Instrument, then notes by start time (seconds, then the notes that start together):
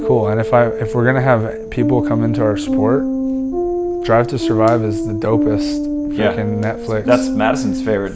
tuba
0.00 A3
1.76 D4
2.66 C4
3.52 F4
4.38 E4
5.30 D4
6.18 A#3
7.04 C4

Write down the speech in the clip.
cool and if i if we're gonna have people come into our sport drive to survive is the dopest Yeah. freaking netflix that's Madison's favorite